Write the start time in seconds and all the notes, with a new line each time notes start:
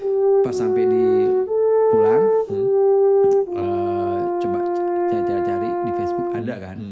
0.00 G4
0.47 F#4
1.47 A4
2.47 G4
3.46 F4